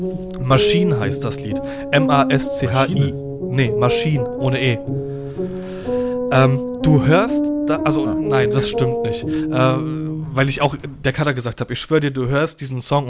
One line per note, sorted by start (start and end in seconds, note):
0.00 0.48 F#3
0.51 1.00 G#3
1.01 1.50 C#3
1.50 1.95 C#4
1.95 2.42 C4
2.42 2.91 C#4
2.92 3.40 C#3
3.40 3.64 F#3
3.65 3.86 G#3
3.86 4.10 A#3
4.15 4.37 B3
4.37 4.85 C#4
4.87 5.35 C#3
5.36 5.84 F#3
5.85 6.80 B3
6.80 7.27 C4
7.27 7.75 D4
7.76 8.23 D#4
8.23 8.71 G#3
8.72 9.21 A#3
9.22 10.19 D#3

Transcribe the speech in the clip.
Maschine heißt das Lied. M-A-S-C-H-I. Nee, Maschine, ohne E. Ähm, du hörst da, also ah, nein, okay. das stimmt nicht. Äh, weil ich auch der Kader gesagt habe, ich schwöre dir, du hörst diesen Song